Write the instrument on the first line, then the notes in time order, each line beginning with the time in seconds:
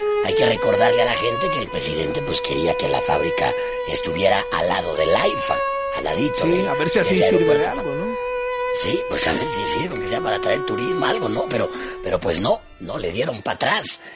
violin
0.00 G#4
0.28 A4
0.55 B4
1.11 C#5
1.67 B4
4.94 C#5
6.06 B4
7.14 A4
7.69 B4
9.32 A#4
9.92 F#4